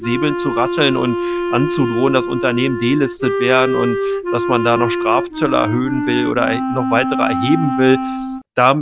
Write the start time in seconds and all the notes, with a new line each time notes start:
0.00 F4
3.19 G4
4.22 F4
5.28 D#4
5.80 D4
6.33 C4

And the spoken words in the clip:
Säbeln zu rasseln und anzudrohen, dass Unternehmen delistet werden und dass man da noch Strafzölle erhöhen will oder noch weitere erheben will da